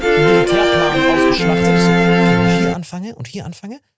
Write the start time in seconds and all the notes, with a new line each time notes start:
0.00 D4 F4 A4 F5
0.22 C4
0.45 A#3 D5 G5
0.92 C4 E4 C5
1.14 G4
1.37 F3 C4 A4 F5